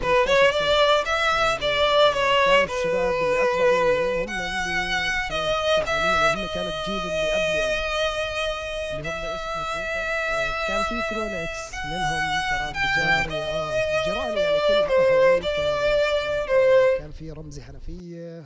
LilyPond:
\new Staff \with { instrumentName = "violin" } { \time 4/4 \tempo 4 = 113 b'8 cis''8 d''4 e''4 d''4 | cis''4 b'2. | fis''2 dis''4 e''4 | dis''1~ |
dis''4 e''2.~ | e''2 fis''2 | g''4 dis''2 d''4 | c''4 d''2 c''4 | }